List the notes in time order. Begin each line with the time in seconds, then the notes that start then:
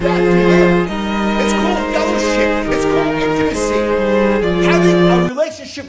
0.00 F3 F4 G#4 C5
0.87 G3 D#4 A#4 D#5
1.76 G#3 C5
2.21 G#4
2.65 D#3 G4 A#4
3.09 A#4
3.53 G#3 G#4 C5
3.97 G3
4.41 F3 F4 D5